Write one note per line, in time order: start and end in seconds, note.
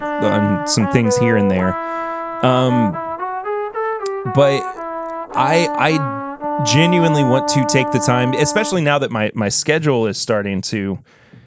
0.00 0.78 D4
0.79 1.02 C#4
1.02 1.55 B3
1.60 2.66 E4
2.66 2.93 D4
2.93 3.19 E4
3.19 3.44 F#4
3.44 3.70 G#4
3.73 4.00 A4
4.00 4.25 G4
4.25 4.75 F#4
4.75 5.29 E4
5.33 5.86 D4
5.86 6.39 C#4
6.39 8.75 D4